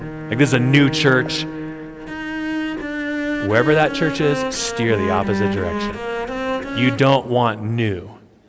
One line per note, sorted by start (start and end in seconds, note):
0.00 2.07 D#3
2.07 2.77 D#4
2.80 3.49 D4
3.49 3.84 D#4
3.86 4.18 C#4
4.18 4.53 C4
4.55 4.87 A#3
4.87 5.22 G#3
5.22 5.57 G3
5.58 5.93 G#3
5.93 6.28 A#3
6.28 6.62 C4
6.63 6.98 C#4